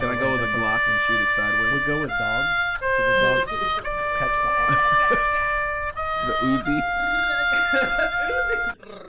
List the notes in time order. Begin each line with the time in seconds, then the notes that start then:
0.00 D5
2.08 F5
2.81 C5
3.46 D#5
3.83 D5
5.95 D#5
6.64 F5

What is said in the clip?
Can to I go with a arrange that. Glock and shoot it sideways? We go with dogs, so the dogs catch the hog. the Uzi.